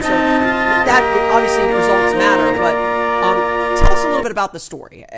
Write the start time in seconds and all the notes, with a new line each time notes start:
0.00 C4 D#4 D#5 A5
0.44 F4
0.85 A#3 G4 A#5
1.70 F4 D5
2.11 D#4 C5
2.55 F4 D5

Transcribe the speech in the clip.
So that obviously results matter, but um, tell us a little bit about the story.